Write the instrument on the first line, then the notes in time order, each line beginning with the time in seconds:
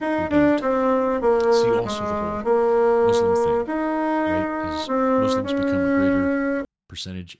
bassoon
0.00 D#4
0.30 D4
0.61 C4
1.21 A#3
1.84 G#3
2.44 A#3
3.66 D#4
4.87 C4
5.43 C#4